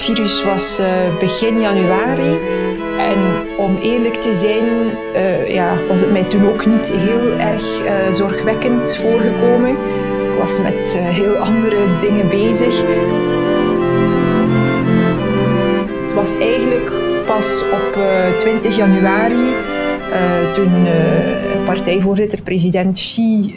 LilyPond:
<<
  \new Staff \with { instrumentName = "violin" } { \time 4/4 \tempo 4 = 87 e''4. dis''8 cis''4 b'4 | e''4 cis''2. | a'4 d''2 cis''4 | d''2 b'2 |
e''4. d''8 c''4 d''4 | e''4 f''8 e''8 d''4 c''4~ | c''8 d''8 e''4 f''4 g''4 | f''4 e''4 d''2 | }
  \new Staff \with { instrumentName = "violin" } { \time 4/4 cis''4 b'4. a'8 gis'8 a'8 | b'4 a'2. | fis'2 e'2 | fis'4 a'4 g'4. a'8 |
b'2 a'4. g'8~ | g'4 c''8 a'8 b'4 g'4~ | g'4 c''2 b'4 | c''8 d''8 g'4 a'4 g'4 | }
  \new Staff \with { instrumentName = "viola" } { \time 4/4 gis'4. fis'8 e'2~ | e'1 | d'4. cis'8 b4 a4~ | a4 d'2. |
b2 e'4 d'4 | c'2 g'8 f'8 e'4~ | e'8 f'8 g'4 a'4 e'4~ | e'8 d'8 c'2 b4 | }
  \new Staff \with { instrumentName = "cello" } { \time 4/4 cis'4 gis4 a4 e8 fis8 | gis4 a2. | d'8 cis'8 b8 a8 g8 e8 a8 a,8 | d4 fis4 g2 |
gis2 a4 b4 | c'8 b8 a8 f8 g4 c4~ | c4 c'8 b8 a4 g4 | a8 b8 c'4 fis4 g4 | }
>>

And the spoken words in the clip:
virus was uh, begin januari. En om eerlijk te zijn, uh, ja, was het mij toen ook niet heel erg uh, zorgwekkend voorgekomen. Ik was met heel andere dingen bezig. Het was eigenlijk pas op 20 januari toen uh, partijvoorzitter, president Xi